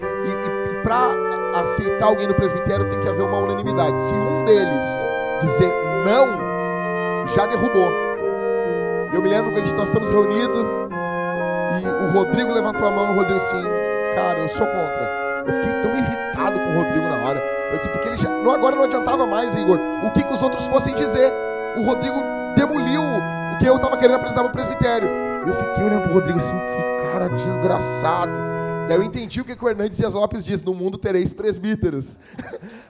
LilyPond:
<<
  \new Staff \with { instrumentName = "trumpet" } { \time 4/4 \tempo 4 = 66 d''1 | c''4 g''4 f''4 dis''4 | d''4 dis''2. | gis''4 fis''4 f''4 dis''4 |
f''4 g''4 gis''4 e''4 | fis''4 gis''2 fis''4~ | fis''4 gis''4 fis''4 e''4 | fis''4 dis''4 b'2 | }
  \new Staff \with { instrumentName = "horn" } { \time 4/4 b'4 a'8 b'8 c''4 b'4 | g'4 c''2 ais'8 a'8 | ais'4. gis'8 g'4 gis'8 ais'8 | c''4 ais'4 gis'8 ais'8 c''4 |
cis''2 dis''4 cis''4 | b'2 cis''2 | b'1 | cis''4 b'4 fis'4 gis'4 | }
  \new Staff \with { instrumentName = "trombone" } { \time 4/4 g'4 a'4 g'4. f'8 | dis'2 f'2~ | f'4 ais4 dis'8 cis'8 c'4 | f'8 dis'8 cis'8 dis'8 f'8 fis'8 gis'4~ |
gis'4 ais'4 gis'2 | fis'4 e'2. | dis'4 e'4 dis'4 e'8 gis'8 | fis'2 dis'4 e'4 | }
  \new Staff \with { instrumentName = "tuba" } { \time 4/4 g4 fis4 g4 g,4 | c4 c'8 ais8 a8 g8 f4 | ais8 gis8 g8 f8 dis4 gis8 g8 | f4 ais8 c'8 cis'4 gis4 |
cis'4 c'8 ais8 c'4 cis'4 | dis'4 e'8 dis'8 cis'8 b8 a4 | b4 e4 b4 cis'8 b8 | ais8 fis8 b4 b,4 e4 | }
>>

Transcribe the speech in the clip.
E, e, e para aceitar alguém no presbitério tem que haver uma unanimidade. Se um deles dizer não, já derrubou. E eu me lembro quando nós estamos reunidos, e o Rodrigo levantou a mão, o Rodrigo assim, cara, eu sou contra. Eu fiquei tão irritado com o Rodrigo na hora. Eu disse, porque ele já. Não, agora não adiantava mais, Igor, o que, que os outros fossem dizer. O Rodrigo demoliu o que eu estava querendo apresentar para o presbitério. Eu fiquei olhando para o Rodrigo assim, que cara desgraçado. Daí eu entendi o que, que o Hernandes Dias Lopes diz: no mundo tereis presbíteros.